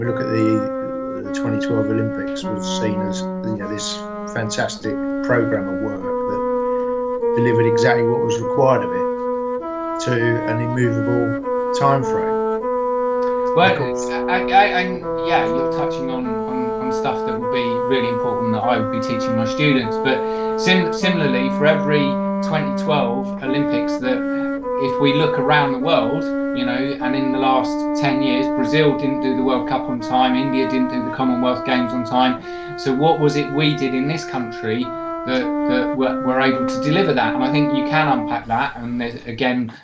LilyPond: \new Staff \with { instrumentName = "bassoon" } { \time 4/4 \tempo 4 = 50 c'4 cis'4 fis4 gis4 | cis'4 b4 ais4 b4 | e'8 dis'8 cis'8 b8 a8 b4 b,8~ | b,8 e4 a4 b4 c'8~ |
c'8 a4 g2 d'8 | cis'8 b4 cis'4 d'4.~ | d'4 dis'4 e'4 f'4~ | f'4 e'8 d'8 c'4 d'4 | }